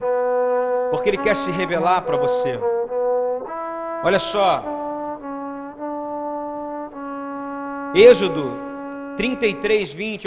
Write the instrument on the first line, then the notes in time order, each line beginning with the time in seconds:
trombone
0.01 B3
1.14 C#4
1.74 F#3
2.03 B3
2.58 A#3
2.87 B3
3.47 E4
4.62 D4
5.19 C#4
5.76 D4
6.91 C#4